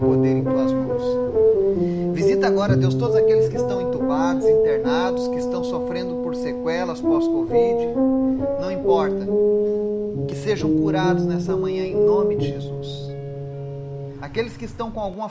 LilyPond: \new Staff \with { instrumentName = "tuba" } { \time 4/4 \tempo 4 = 136 c4 c'4 b4 a8 g8 | f4 g4 c4 a4 | b4 c'4 a4 b4~ | b1 |
e'4 ais4 c'4 cis'4 | g4 gis2 cis4 | dis4 f4 fis4 gis4 | cis1 | }